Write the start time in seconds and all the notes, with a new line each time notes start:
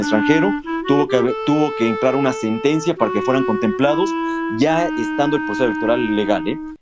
0.00 D4
0.63 E4
0.83 F#4
1.07 G4
1.25 A4
2.96 F#4
3.82 E4
4.63 D#4